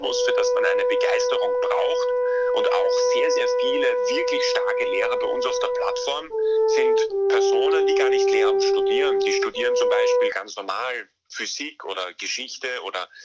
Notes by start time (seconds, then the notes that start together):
0.00 B4
6.30 A4
7.09 G4
9.54 B4